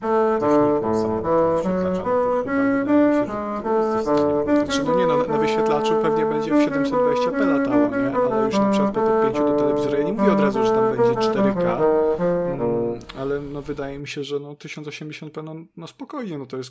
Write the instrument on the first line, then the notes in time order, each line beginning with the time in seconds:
bassoon
0.02 A3
0.40 D3
0.80 A2
1.22 E3
1.63 F#3
2.03 B3
2.45 C#4
2.86 D4
3.26 G#3
3.62 A3
4.04 D3
4.45 D4
4.67 C#4
4.84 B3
5.27 A3
6.48 D4
6.68 C#4
6.90 B3
7.30 C#4
7.69 D4
7.90 C#4
8.13 B3
8.29 A3
8.51 G3
8.94 A3
9.31 D3
10.16 G3
10.52 A3
10.96 A#3
11.14 A3
11.35 G3
11.54 F3
11.77 D#3
12.17 F3
12.57 A#2